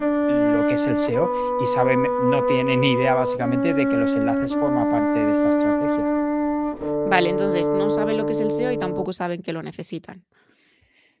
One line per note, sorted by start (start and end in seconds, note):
0.00 1.11 D4
1.12 3.38 B3
3.38 4.49 C#4
4.49 6.75 D4
6.80 9.06 D3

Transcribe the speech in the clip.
lo que es el SEO y sabe, no tiene ni idea básicamente de que los enlaces forman parte de esta estrategia. Vale, entonces no saben lo que es el SEO y tampoco saben que lo necesitan.